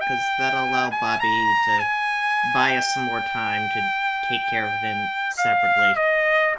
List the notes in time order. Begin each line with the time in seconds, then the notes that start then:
0.00 G5
0.91 G#5
1.20 A#5
1.79 G#5
2.68 G5
5.37 F5
5.95 D#5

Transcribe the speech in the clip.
because that'll allow Bobby to buy us some more time to take care of them separately.